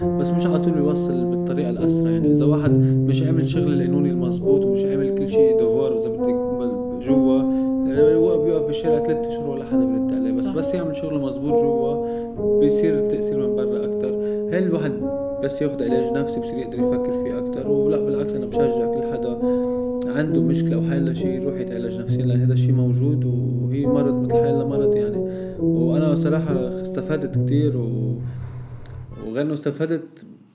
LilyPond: \new Staff \with { instrumentName = "tuba" } { \time 4/4 \tempo 4 = 68 f2 e8 d8 c4 | f4 g4 a4 b4 | c'4 a4 ais4 c'4 | cis'4 ais4 gis2~ |
gis4 cis'4 ais4 b4 | gis4 ais4 b4 e4 | fis4 b,2 b8 ais8 | gis8 fis8 e4 fis4 b,4 | }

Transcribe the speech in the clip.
بس مش على طول بيوصل بالطريقة الأسرع. يعني إذا واحد مش عامل شغل القانوني المزبوط ومش عامل كل شيء دوفوار وإذا بدك جوا بيوقف بالشارع ثلاث أشهر ولا حدا بيرد عليه. بس صح. بس يعمل شغله مزبوط جوا بيصير التاثير من برا أكثر هل الواحد بس ياخذ علاج نفسي بصير يقدر يفكر فيه أكثر ولا بالعكس أنا بشجع كل حدا عنده مشكلة أو حالة شيء يروح يتعالج نفسيا لأن هذا الشيء موجود وهي مرض مثل حالة مرض يعني. وأنا صراحة استفدت كتير و... وغير إنه استفدت